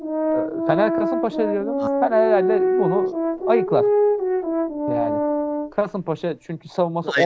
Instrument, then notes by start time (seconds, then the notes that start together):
horn
0.00 D#4
0.49 E4
1.31 D#4
1.58 C#4
2.10 F#4
3.11 E4
3.41 F#4
3.66 G#4
4.19 F#4
4.43 E4
4.69 D4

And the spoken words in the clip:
Ee, Fener Kasımpaşa diyorum. Fener herhalde bunu ayıklar. Yani. Kasımpaşa çünkü savunması Ayıklar.